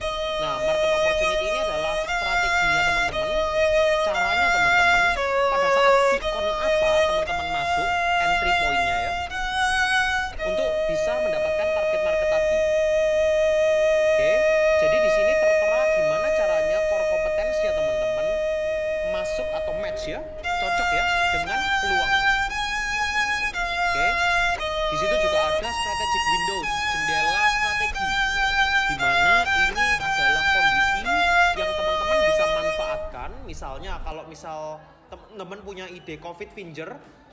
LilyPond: \new Staff \with { instrumentName = "violin" } { \time 4/4 \tempo 4 = 58 dis''2 f''4 dis''4 | f''4 cis''4 dis''4 f''4~ | f''4 fis''4 dis''2~ | dis''1~ |
dis''2.~ dis''8. f''16~ | f''8. g''4 gis''4 f''4 dis''16~ | dis''8. ais''4 gis''4~ gis''16 g''4 | f''8 g''16 gis''16 g''4 f''8 dis''4. | }